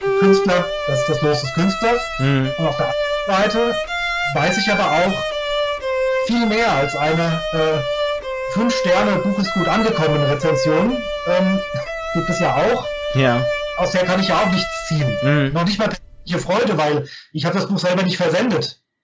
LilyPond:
\new Staff \with { instrumentName = "violin" } { \time 4/4 \tempo 4 = 124 g'4 d''2 e''4~ | e''4 d''2 dis''4 | f''4 g''4 f''8 dis''8 d''4 | c''4 f''2 dis''4 |
d''4 c''2~ c''8 e''8~ | e''8 d''4 c''4 d''4.~ | d''8 e''2 d''4.~ | d''4 e''2 d''4 | }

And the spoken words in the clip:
Künstler, das ist das Los des Künstlers. Mhm. Und auf der anderen Seite weiß ich aber auch viel mehr als eine äh, fünf Sterne, Buch ist gut angekommen, Rezension ähm, gibt es ja auch. Ja. Aus der kann ich ja auch nichts ziehen. Mhm. Noch nicht mal persönliche Freude, weil ich habe das Buch selber nicht versendet.